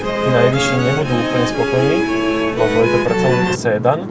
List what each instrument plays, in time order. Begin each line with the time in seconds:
0.00 cello G#3, viola G#4, violin C5 D#5
0.53 cello C#4, violin C#5 F5
0.78 violin F#5
1.03 cello C4, viola D#4, violin D#5 G#5
1.53 cello C#4, viola C#4, violin G#4
1.78 viola E4
2.06 cello A3, violin C#5
2.54 viola D#4, violin B4 F#5
2.80 cello G#3, viola F4, violin G#5
3.07 cello F#3, viola F#4, violin A4 A5
3.29 violin B4
3.45 violin C5